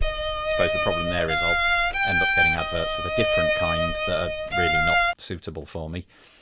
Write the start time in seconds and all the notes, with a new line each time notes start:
0.01 D#5
1.28 F5
1.93 G5
2.56 D#5
4.51 F5